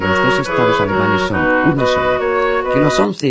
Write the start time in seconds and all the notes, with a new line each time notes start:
0.00 F#3 F#4 A#4 C#5
0.44 E3 G#4 B4
0.87 F#3 F#4 A#4
1.30 B2 D#4 F#4 B4
1.75 B3 F#4 B4 D#5
2.19 A#3 C#5
2.63 B3 B4 D#5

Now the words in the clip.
los dos estados alemanes son uno solo, que los once